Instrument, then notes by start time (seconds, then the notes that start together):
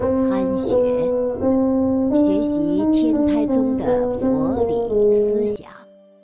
tuba
0.00 C4
0.69 B3
1.40 C4
2.10 D4
2.78 D#4
3.12 D4
3.47 C4
3.84 B3
4.21 C4
4.56 A#3
4.88 G#3